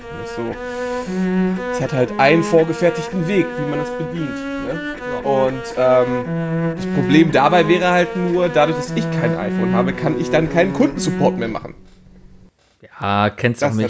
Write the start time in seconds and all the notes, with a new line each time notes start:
0.00 A#3
0.53 B3
1.06 F#3
1.57 B3
1.84 A#3
2.06 G#3
2.61 A#3
3.11 B3
4.17 C#4
4.71 D4
4.98 B3
5.23 G#3
5.49 A#3
5.74 B3
6.25 E3
6.76 F#3
7.31 G#3
7.82 A#3
8.34 B3
8.87 E3
9.39 F#3
9.92 B2
10.47 C#3
10.94 F#3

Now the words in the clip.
Und ich so, es hat halt einen vorgefertigten Weg, wie man es bedient. Ne? Ja. Und ähm, das Problem dabei wäre halt nur, dadurch, dass ich kein iPhone habe, kann ich dann keinen Kundensupport mehr machen. Ja, kennst du Das nicht.